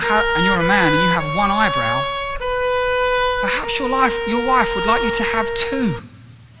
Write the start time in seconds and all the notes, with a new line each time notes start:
0.02 A#4
0.58 B4
1.18 C#5
2.40 B4
3.62 A#4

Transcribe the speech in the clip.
have, and you're a man and you have one eyebrow, perhaps your, life, your wife would like you to have two